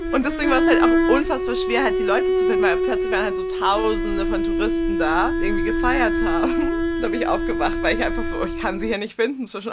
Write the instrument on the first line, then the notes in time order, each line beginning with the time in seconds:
viola
0.00 E4
0.22 D#4
0.41 E4
1.22 F#4
3.73 E4